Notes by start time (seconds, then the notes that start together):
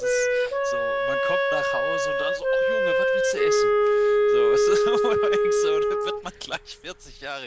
0.00 B4
0.50 C#5
2.40 C5
3.35 G#4